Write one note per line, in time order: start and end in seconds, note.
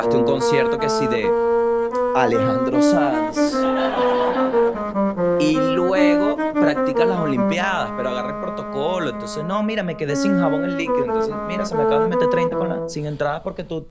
0.01 0.39 A#2
0.39 0.77 A#3
0.77 1.17 A3
1.22 1.90 A#3
1.90 2.30 B3
2.31 2.71 C4
2.71 3.11 D4
3.11 3.31 D#4
3.35 3.51 D4
3.51 3.91 C4
3.94 4.34 B3
4.34 4.51 C4
4.51 4.71 A#3
4.74 4.93 G#3
4.93 5.13 G3
5.16 5.52 F3
5.52 5.92 C4
5.95 6.35 D4
6.37 6.53 D#4
6.53 6.73 D4
6.74 6.93 C4
6.93 7.13 A#3
7.14 7.34 G#3
7.35 7.55 G3
7.56 10.05 G#3
10.05 10.84 C#4
10.84 11.04 B3
11.06 11.26 A3
11.29 11.69 G#3
11.71 12.09 A3
12.09 12.49 B3
12.49 12.90 E3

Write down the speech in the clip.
hazte un concierto que sí de Alejandro Sanz. Y luego practicas las Olimpiadas, pero agarra el protocolo. Entonces, no, mira, me quedé sin jabón en líquido. Entonces, mira, se me acaban de meter 30 con la, sin entradas porque tú